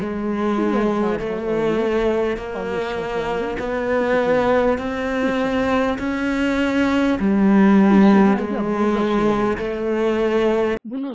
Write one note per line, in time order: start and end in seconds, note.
0.00 1.19 G#3
1.19 2.37 A3
2.37 3.57 A#3
3.58 4.78 B3
4.78 5.98 C4
5.98 7.18 C#4
7.19 8.37 G3
8.37 9.57 G#3
9.57 10.77 A3